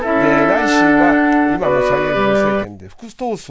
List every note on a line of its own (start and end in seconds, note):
0.00 0.54 C#4
0.00 0.55 E4
0.00 1.58 A4
0.00 0.54 E5
0.54 1.59 D4
0.54 1.60 D4
0.54 1.59 F#5
1.60 2.15 B3
1.60 2.12 F#4
1.60 2.65 B4
1.60 2.65 D5
2.12 2.65 G3
2.12 2.64 G4